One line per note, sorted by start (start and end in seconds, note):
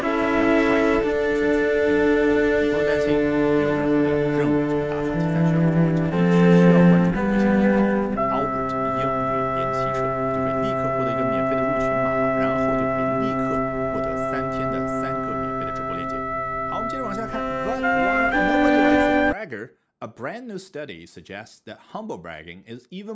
0.00 1.02 C#4
0.00 1.03 E4
0.00 5.59 A4
0.00 1.01 E5
1.01 3.07 D4
1.01 6.11 D4
1.01 8.13 F5
3.09 5.12 D3
5.13 6.12 E3
5.59 6.10 G4
6.10 7.13 F3
6.10 7.13 C4
6.10 7.11 A4
7.11 8.15 G3
7.11 8.14 B3
7.11 19.31 G4
8.14 17.31 C3
8.14 18.31 C4
8.14 17.82 E5
17.32 18.32 C4
17.82 18.31 F5
18.31 19.33 B3
18.31 19.33 D4
18.31 19.33 G5